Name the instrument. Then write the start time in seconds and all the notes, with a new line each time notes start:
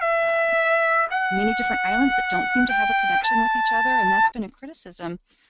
trumpet
0.00 E5
1.10 F#5
2.69 G5
3.23 A5